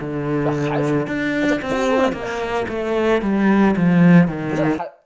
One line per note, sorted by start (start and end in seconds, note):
0.00 1.07 D3
1.07 1.61 D4
1.61 2.12 C4
2.12 2.65 A#3
2.68 3.21 A3
3.21 3.75 G3
3.76 4.27 F3
4.27 4.78 D#3